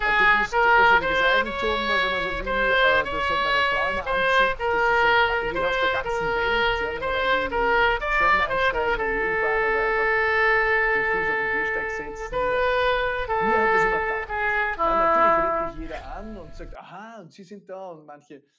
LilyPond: \new Staff \with { instrumentName = "oboe" } { \time 4/4 \tempo 4 = 122 gis'4 ais'4 c''4 cis''4~ | cis''4 c''4~ c''16 cis''4.~ cis''16~ | cis''16 c''4 ais'2 c''8.~ | c''16 ais'2 c''4 ais'8.~ |
ais'16 d''4 c''8 ais'8 a'4.~ a'16~ | a'1~ | a'4 b'2 a'4~ | a'4 gis'4 e'2 | }